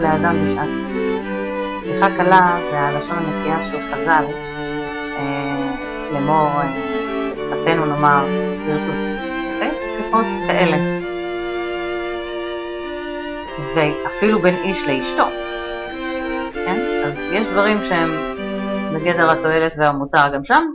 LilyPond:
<<
  \new Staff \with { instrumentName = "violin" } { \time 4/4 \tempo 4 = 98 g'4. a'8 b'4 cis''4 | d''4 e''2 fis''4~ | fis''2 e''2 | d''2 g''2 |
a''2 f''2 | ais''2. a''4~ | a''4 g''2 f''4 | g''8 f''8 e''4 d''4 c''4 | }
  \new Staff \with { instrumentName = "violin" } { \time 4/4 d'4 e'8 fis'8 g'8 b'8 a'8 g'8 | fis'4 b'4 a'2~ | a'4 b'2 a'8 g'8 | fis'4 a'4 ais'4 c''4~ |
c''8 ais'8 c''4 d''2~ | d''2 c''2 | d''2 c''8 ais'8 a'4 | g'1 | }
  \new Staff \with { instrumentName = "viola" } { \time 4/4 b4 c'4 d'4 e'4 | d'2 cis'4 d'4~ | d'2. cis'4 | a4 d'2 e'4 |
f'1~ | f'2 g'4 f'4~ | f'2 e'4 f'4 | d'4 c'4 b4 e'4 | }
  \new Staff \with { instrumentName = "cello" } { \time 4/4 g,4 g2 fis8 e8 | b8 a8 g4 a4 d4 | d'8 cis'8 b8 a8 g8 e8 a4 | d4 fis4 g4 c'8 ais8 |
a8 g8 f4 ais2~ | ais4 d'4 e'4 f'8 e'8 | d'8 c'8 ais4 c'4 d'4 | b4 c'4 g4 c4 | }
>>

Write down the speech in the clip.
לאדם בשעת דין. שיחה קלה זה הלשון הנקייה של חז"ל, אה, לאמור אה, בשפתנו נאמר פלירטוט, אוקיי? שיחות כאלה. ואפילו בין איש לאשתו, כן? אז יש דברים שהם בגדר התועלת והמותר גם שם,